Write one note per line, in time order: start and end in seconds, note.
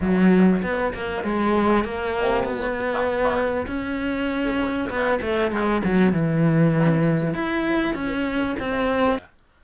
0.00 0.62 F#3
0.63 0.93 B3
0.94 1.23 A#3
1.23 1.84 G#3
1.84 2.44 A#3
2.44 3.66 B3
3.67 4.89 C#4
4.89 5.20 B3
5.21 5.51 A3
5.51 5.82 G#3
5.83 6.12 F#3
6.12 7.34 E3
7.34 7.94 E4
7.94 8.55 C#4
8.59 9.19 C4